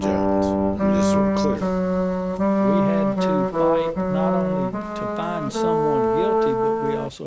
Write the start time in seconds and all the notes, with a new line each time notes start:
0.00 G2
0.78 G3
1.60 F#3
2.38 G3
3.15 F#3
3.51 E3
3.95 F#3
4.72 G#3
5.52 A3